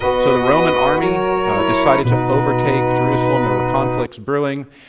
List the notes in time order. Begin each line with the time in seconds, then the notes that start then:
0.00 B3 F#4 B4 D#5
1.00 F#3 A#4 C#5
1.53 E4
2.03 B2 D#4 F#4 B4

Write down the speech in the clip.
So the Roman army uh, decided to overtake Jerusalem. There were conflicts brewing.